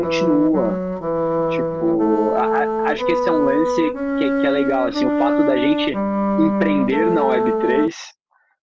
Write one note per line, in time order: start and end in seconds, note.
0.00 0.49 E3
0.53 0.99 F#3
0.99 1.98 E3
1.98 2.96 A3
2.97 3.93 B3
3.93 4.91 C#4
4.92 5.91 D4
5.93 6.90 G3
6.90 7.88 A3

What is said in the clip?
continua. Tipo, a, a, acho que esse é um lance que, que é legal, assim, o fato da gente empreender na Web3,